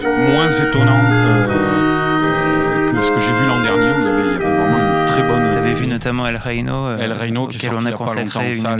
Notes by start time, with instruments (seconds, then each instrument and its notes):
0.00 tuba A#3, clarinet D4, trumpet A#4, oboe F#5
0.37 clarinet D#4
0.74 tuba A#2, clarinet D4, oboe F5
1.10 trumpet G#4
1.46 tuba D#3, clarinet D#4, trumpet F#4, oboe D#5
2.21 trumpet G4
2.94 tuba G#3, trumpet C5, oboe F5
3.64 tuba A#3, clarinet D4, trumpet A#4
4.04 trumpet G#4
4.37 tuba D#3, clarinet A#3, trumpet G4, oboe D#5